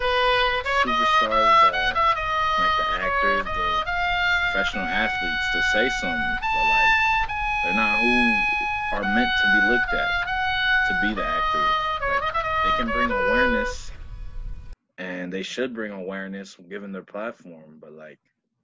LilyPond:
\new Staff \with { instrumentName = "oboe" } { \time 4/4 \tempo 4 = 140 b'4. cis''8 dis''4 e''4 | fis''8 e''8 dis''2 cis''4 | dis''4 f''2 fis''4~ | fis''2. a''4~ |
a''4 gis''2.~ | gis''4 fis''2 f''4 | fis''2 dis''2 | cis''8 dis''16 e''16 dis''4 cis''8 b'4. | }